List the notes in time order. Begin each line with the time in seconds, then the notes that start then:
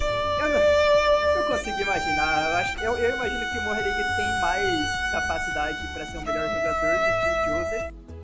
0.00 D5
1.64 G5
2.77 F#5
6.26 E5